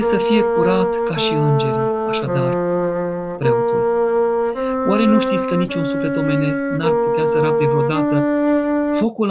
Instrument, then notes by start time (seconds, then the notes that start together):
bassoon
0.00 A#3
1.14 A3
2.25 F3
3.42 A#3
4.54 C4
5.67 C#4
6.82 A#3
7.92 D4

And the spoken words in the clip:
să fie curat ca și îngerii, așadar, preotul. Oare nu știți că niciun suflet omenesc n-ar putea să rabde vreodată focul